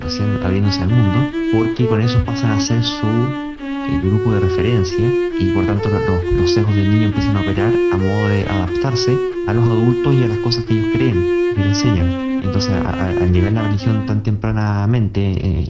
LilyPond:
\new Staff \with { instrumentName = "viola" } { \time 4/4 \tempo 4 = 135 b4. cis'8 d'4 e'4 | a8 b8 cis'4 d'2 | cis'4 fis'2 f'4 | e'4 a'4 f'4 dis'4 |
cis'8 dis'8 f'4 ais'4 dis'8 f'8 | fis'4 f'2. | e'4 f'4 d'4 c'4 | b4 c'8 f'8 e'8 d'8 c'4 | }